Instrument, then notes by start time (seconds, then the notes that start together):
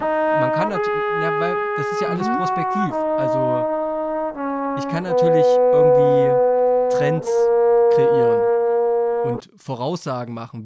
trombone
0.00 D#4
0.73 G#4
2.19 F#4
2.90 D#4
4.34 C#4
5.04 B3
7.21 A#3